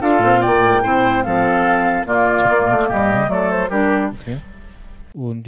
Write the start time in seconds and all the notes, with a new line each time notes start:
0.00 D4 F4 A4 F5
0.23 C4
0.40 A#3 D5 G5
0.81 C4 E4 C5
1.23 F3 C4 A4 F5
2.04 A#2 A#3 F4 D5
2.49 A#3
2.69 A3
2.88 G3 G4 D#5
3.25 F#3 A3 D5
3.32 A4
3.50 C5
3.69 G3 D4 G4 A#4